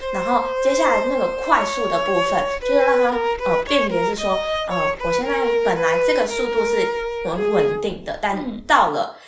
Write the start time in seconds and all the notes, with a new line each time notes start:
0.00 C5
1.55 C#5
2.61 B4
3.11 A#4
3.39 B4
3.66 C#5
3.89 A#4
4.17 D#5
4.70 C#5
4.99 B4
5.24 A#4
5.75 B4
6.28 A#4
7.35 G#4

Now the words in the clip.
然后接下来那个快速的部分，就是让他呃辨别是说，呃，我现在本来这个速度是稳稳定的，但到了